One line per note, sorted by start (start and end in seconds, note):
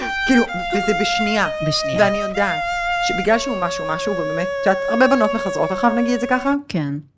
0.00 0.47 G5
0.48 1.41 F5
1.42 2.34 D#5
2.34 3.27 F5
3.28 6.54 C#5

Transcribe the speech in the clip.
כאילו, וזה בשנייה. בשנייה. ואני יודעת, שבגלל שהוא משהו משהו, ובאמת, את יודעת, הרבה בנות מחזרות אחריו, נגיד את זה ככה, כן.